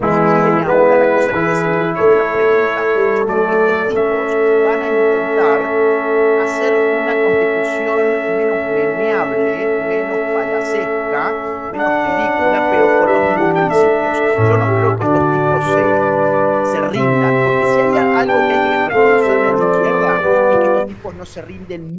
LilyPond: <<
  \new Staff \with { instrumentName = "trumpet" } { \time 4/4 \tempo 4 = 92 e'4 b'2 cis''4~ | cis''4 d''4 e''2~ | e''1~ | e''1~ |
e''2 fis''2 | e''8 fis''16 g''16 e''2 d''4~ | d''2 e''4. f''8 | g''4 f''8 e''8 d''2 | }
  \new Staff \with { instrumentName = "horn" } { \time 4/4 b4 e'4 gis'4 a'4~ | a'1~ | a'1~ | a'1~ |
a'2. b'4~ | b'8 g'8 a'4. g'8 fis'4 | b'2 g'2~ | g'4 a'2 g'8 f'8 | }
  \new Staff \with { instrumentName = "trombone" } { \time 4/4 gis4 b4 e'2~ | e'4 a4 cis'2~ | cis'1~ | cis'1~ |
cis'2 d'2~ | d'2 cis'4 d'4~ | d'2 c'2 | d'4 c'2 b4 | }
  \new Staff \with { instrumentName = "tuba" } { \time 4/4 e4 gis4 e4 a4~ | a8 g8 fis4 a2~ | a1~ | a1~ |
a2 d'8 cis'8 b8 a8 | g8 e8 a4 a,4 d4 | g2 c4 c'4 | b4 a8 g8 f4 g4 | }
>>